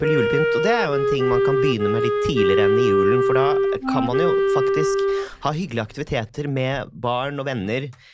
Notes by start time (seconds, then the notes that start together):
0.00 A#4
0.88 G#4
1.17 G4
1.76 G#4
2.33 G4
3.79 C4
4.10 G4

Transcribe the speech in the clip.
julepynt. Og det er jo en ting man kan begynne med litt tidligere enn i julen, for da kan man jo faktisk ha hyggelige aktiviteter med barn og venner.